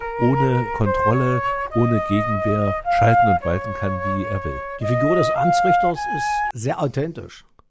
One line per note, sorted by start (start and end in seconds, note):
0.00 0.83 A#4
0.85 1.12 C5
1.12 1.68 C#5
1.70 2.83 D#5
2.84 3.40 F5
3.40 4.81 C#5
4.81 5.35 D#5
5.35 5.92 F5
5.95 6.51 G#5